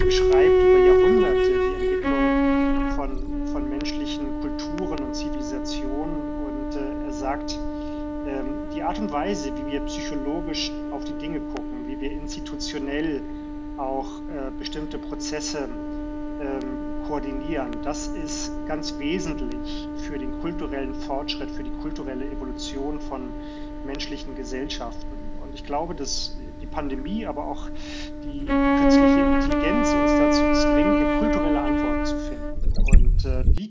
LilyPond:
\new Staff \with { instrumentName = "viola" } { \time 4/4 \tempo 4 = 59 fis'2 cis'4 d'4~ | d'1~ | d'1~ | d'1~ |
d'1~ | d'1~ | d'1 | cis'4 d'2. | }